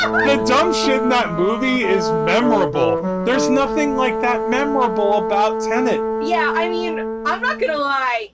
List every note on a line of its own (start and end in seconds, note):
0.00 0.58 A2
0.58 1.18 A3
1.19 1.79 G#3
1.81 2.39 A3
2.39 2.69 D3
2.72 3.01 E3
3.01 3.30 F#3
3.30 3.60 D3
3.62 7.79 A3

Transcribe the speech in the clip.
the dumb shit in that movie is memorable. There's nothing like that memorable about Tenet. yeah, I mean, I'm not gonna lie.